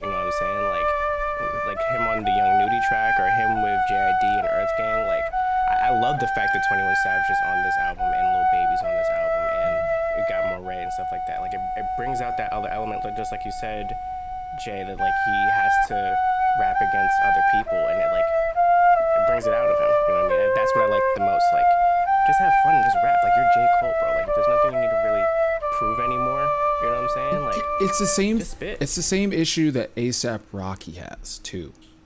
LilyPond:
\new Staff \with { instrumentName = "flute" } { \time 4/4 \tempo 4 = 68 d''2 e''8 fis''8 g''4 | fis''4 e''4 fis''4 g''4~ | g''4 fis''4 e''2 | fis''1~ |
fis''4 g''4 fis''4 g''4 | e''4 f''8 e''8 d''4 c''4 | f''4 g''4 f''4 e''8 d''8 | e''4 d''2. | }